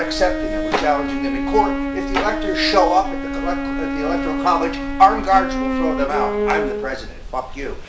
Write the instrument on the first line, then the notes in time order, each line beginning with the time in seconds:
viola
0.00 D#4
0.77 C#4
2.26 D#4
3.02 C#4
5.30 C4
6.09 G#3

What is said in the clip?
accepting them. We're challenging them in court. If the electors show up at the, at the Electoral College, armed guards will throw them out. I'm the president. Fuck you.